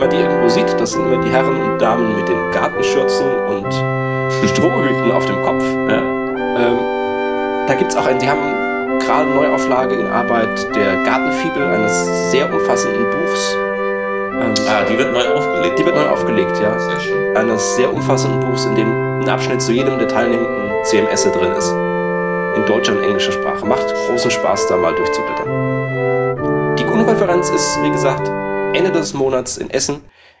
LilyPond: <<
  \new Staff \with { instrumentName = "trumpet" } { \time 4/4 \tempo 4 = 66 g'4 c''4 d''2 | e''2. g''4~ | g''8. f''4 e''4 d''4 e''16~ | e''16 f''16 g''16 f''8 e''8 d''2 e''16~ |
e''8. f''8 e''8 d''2 c''16~ | c''4.~ c''16 e''2 d''16~ | d''2 e''4 c''4 | e''4 d''4 c''4 b'4 | }
  \new Staff \with { instrumentName = "horn" } { \time 4/4 d'4 g'4 a'4 g'4~ | g'1~ | g'1~ | g'8. a'4 b'2 c''16~ |
c''2~ c''8. b'4 g'16~ | g'4.~ g'16 c''2~ c''16~ | c''2 b'4 a'4~ | a'8 g'8 fis'8 g'8 a'8 fis'8 g'4 | }
  \new Staff \with { instrumentName = "trombone" } { \time 4/4 b4 c'2 b4 | c'2. d'4~ | d'4.~ d'16 c'4 g4 c'16~ | c'4.~ c'16 g'2~ g'16~ |
g'8. c'4 a'4 g'8 f'8 e'16~ | e'4.~ e'16 g'4 a'4~ a'16~ | a'4 g'4 e'4. d'8 | c'8 b8 a4 d'2 | }
  \new Staff \with { instrumentName = "tuba" } { \time 4/4 f4 e4 f4 g4 | c2 c'4 b4~ | b4.~ b16 c'4 b4 c'16~ | c'8. f4 g2 c'16~ |
c'16 b8 a8 g8 f4 g4 c16~ | c4.~ c16 c'8 b8 a8 g8 f16~ | f8. g4~ g16 gis4 a4 | c4 d8 e8 fis8 d8 g4 | }
>>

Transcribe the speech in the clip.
man die irgendwo sieht, das sind immer die Herren und Damen mit den Gartenschürzen und Strohhüten auf dem Kopf. Ja. Ähm, da gibt's auch einen, die haben gerade Neuauflage in Arbeit der Gartenfibel, eines sehr umfassenden Buchs. Ähm, ah, die wird neu aufgelegt. Die wird neu aufgelegt, ja. Sehr schön. Eines sehr umfassenden Buchs, in dem ein Abschnitt zu jedem der teilnehmenden CMS drin ist. In deutscher und englischer Sprache. Macht großen Spaß, da mal durchzublättern. Die GUN-Konferenz ist, wie gesagt, Ende des Monats in Essen.